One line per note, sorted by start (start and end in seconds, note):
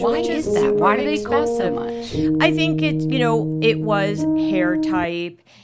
0.00 0.42 A#3
0.45 1.27 G#3
1.27 2.11 A#3
2.13 4.17 D#3
4.17 5.00 D#4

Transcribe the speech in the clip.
Why which is that? Why do they cost so much? I think it, you know, it was hair type.